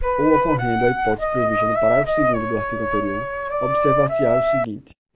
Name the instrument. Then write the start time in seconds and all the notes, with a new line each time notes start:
flute
0.02 B4
0.57 F#5
1.18 D#5
1.75 E5
2.05 D#5
2.33 C#5
3.50 D5
4.09 E5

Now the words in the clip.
ou ocorrendo a hipótese prevista no parágrafo 2 do artigo anterior, observar-se-á o seguinte: